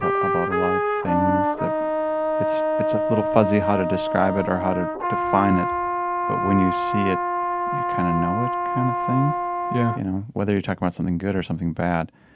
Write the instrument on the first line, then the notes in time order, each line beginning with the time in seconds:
trombone
0.00 G4
0.51 G#4
1.05 D4
1.57 D#4
5.01 F4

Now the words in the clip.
about, a lot of things that it's it's a little fuzzy how to describe it or how to define it, but when you see it, you kind of know it, kind of thing. yeah, You know, whether you're talking about something good or something bad.